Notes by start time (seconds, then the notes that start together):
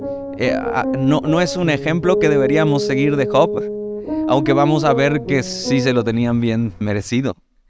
0.00 C#4
0.44 C4
0.62 A#3
0.81 C4
1.24 C#4
1.62 C#3
2.03 G#3
4.07 D#4
4.45 E4
4.84 A#3
5.26 F#3
5.64 B3